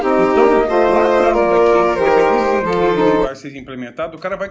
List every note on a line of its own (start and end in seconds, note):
0.00 0.35 C4
0.00 0.65 D#4
0.00 0.66 G4
0.00 1.35 D#5
0.35 0.68 A#3
0.66 1.32 A3
0.66 1.96 F4
0.66 1.33 C5
1.32 1.97 A#3
1.32 2.64 A#4
1.32 1.95 D5
1.95 2.63 D#3
1.95 2.61 G4
1.95 3.25 C5
2.63 3.27 F3
2.63 2.93 F4
2.63 3.27 A4
2.93 3.26 D#4